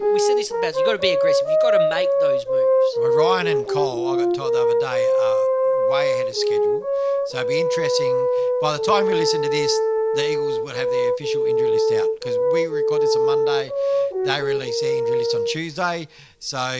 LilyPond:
\new Staff \with { instrumentName = "horn" } { \time 4/4 \tempo 4 = 123 gis'4 ais'8 c''8 cis''4 dis''4 | cis''4 c''4 ais'4 gis'8 g'8 | f'4 ais'4 c''2~ | c''4 gis'4 cis''4 b'4~ |
b'2 a'2~ | a'2 b'4 a'4~ | a'4 b'4 a'2 | cis''4 fis'8 gis'8 ais'2 | }